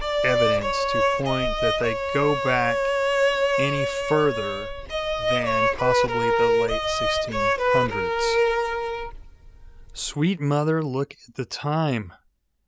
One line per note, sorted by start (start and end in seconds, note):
0.00 0.61 D5
0.61 1.22 C#5
1.25 1.82 D#5
1.82 4.85 C#5
4.89 5.44 D#5
5.44 5.75 C#5
5.78 6.08 B4
6.08 6.67 A#4
6.67 7.28 D#5
7.31 7.58 C#5
7.58 7.88 B4
7.89 9.10 A#4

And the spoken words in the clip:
evidence to point that they go back any further than possibly the late 1600s. Sweet mother, look at the time.